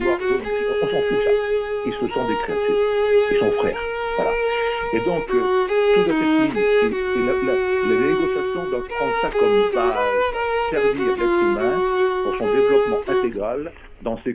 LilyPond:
\new Staff \with { instrumentName = "violin" } { \time 4/4 \tempo 4 = 145 f'8 fis'8 gis'2.~ | gis'4 ais'4 gis'2~ | gis'4 ais'2.~ | ais'8. fis'4 gis'4 dis'4 gis'16~ |
gis'8. fis'2.~ fis'16~ | fis'4. ais'4 gis'4 fis'8 | b'4 ais'4 gis'8 fis'8 f'4 | fis'2 gis'4. fis'8 | }